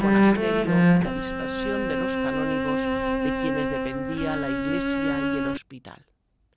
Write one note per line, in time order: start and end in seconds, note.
0.00 0.35 G3
0.36 0.66 A3
0.66 1.01 F3
1.04 4.17 C4
4.17 5.57 C#4